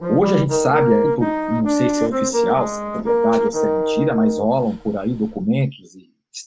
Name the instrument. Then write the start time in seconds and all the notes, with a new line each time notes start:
bassoon
0.00 F3
0.20 G3
0.48 D#3
0.71 A#3
1.19 D#4
1.63 D4
2.11 C4
2.32 A#3
2.56 G#3
3.04 A#3
3.52 D#3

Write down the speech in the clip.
Hoje a gente sabe, aí por, não sei se é oficial, se é verdade ou se é mentira, mas rolam por aí documentos e